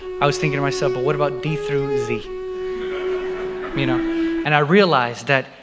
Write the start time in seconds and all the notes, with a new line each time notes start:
0.00 F#4
1.45 G#4
2.24 F#4
3.72 E4